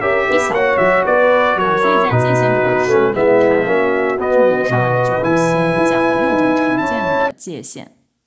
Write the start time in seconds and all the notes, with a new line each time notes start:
0.00 C#4 G4 A#4 E5
0.29 B3 B4
0.50 A#3 F#4 C#5 F#5
0.77 F#3 E5
1.04 B3 B4 D5
1.55 F#3 A#4 C#5
1.82 E4
2.09 B2 D#4 F#4 B4
2.63 B3
2.86 A3 C#4
3.13 G#3 B3 E4 E5
3.65 A#3 C#4 F#4
4.18 B3 D#5
4.69 B2 F#4 B4
5.22 E3 E4 G#5
5.77 E4
6.29 D#4
6.77 C#4 C#5 A5